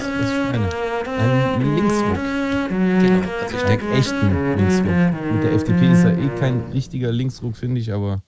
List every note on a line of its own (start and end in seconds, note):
0.00 0.54 C#4
0.54 1.05 A#3
1.05 1.59 C4
1.62 2.15 G#3
2.15 2.69 C#4
2.69 3.23 F#3
3.24 3.51 A#3
3.51 3.78 B3
3.80 4.05 G#3
4.05 4.31 C#4
4.31 4.57 C#3
4.57 4.84 F#3
4.87 5.12 F3
5.12 5.66 D#3
5.68 6.18 F3
6.18 6.72 A#2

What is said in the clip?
ist, was ich meine. Ein Linksruck. Genau, also ich denke. echten Linksruck. Mit der FDP ist er eh kein richtiger Linksruck, finde ich, aber.